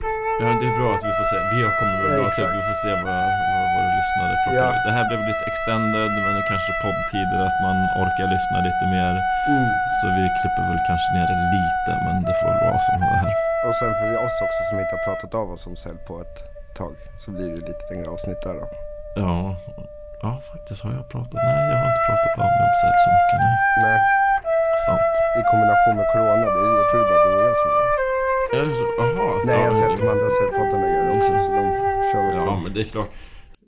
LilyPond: \new Staff \with { instrumentName = "flute" } { \time 4/4 \tempo 4 = 59 a'4 e''2 fis''4~ | fis''4 e''2 fis''4~ | fis''1 | e''8 fis''16 g''16 e''2 d''4~ |
d''1~ | d''4 e''4 f''4 g''4 | e''4 f''8 e''8 d''4. c''8 | ais'4 a'8 b'8 g'2 | }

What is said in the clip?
Ja, det är bra att vi får se. Vi har kommit med bra tips. Vi får se vad, vad våra lyssnare plockar ja. ut. Det här blev lite extended, men kanske poddtider att man orkar lyssna lite mer. Mm. Så vi klipper väl kanske ner det lite, men det får väl vara som det här. Och sen för vi oss också som inte har pratat av oss om sälj på ett tag. Så blir det lite längre avsnitt där då. Ja, ja faktiskt har jag pratat. Nej, jag har inte pratat av mig om sälj så mycket. Nej. Nej. Sant. I kombination med corona. Det är, jag tror det är bara du och jag som gör det. Är det så? Aha. Nej, jag har sett de andra poddarna göra det också. Så. så de kör åt Ja, men det är klart.